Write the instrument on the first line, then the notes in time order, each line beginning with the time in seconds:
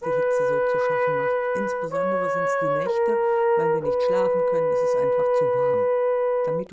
horn
0.01 B4
1.90 C#5
2.86 A#4
3.82 B4